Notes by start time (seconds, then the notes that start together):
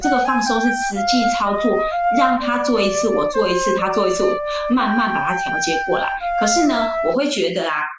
0.01 F#5
0.24 G#5
0.46 G5
0.94 F5
1.44 D#5
1.91 F5
2.40 D5
3.33 C5
3.78 D5
4.77 G5
6.20 F5
6.66 E5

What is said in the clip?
这个放松是实际操作，让他做一次，我做一次，他做一次，我慢慢把它调节过来。可是呢，我会觉得啊，